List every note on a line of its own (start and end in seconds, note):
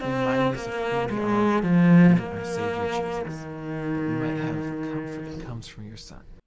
0.00 0.54 C4
0.55 1.08 A#3
1.09 1.63 G#3
1.63 2.16 F3
2.18 3.25 A#3
3.25 5.40 D#3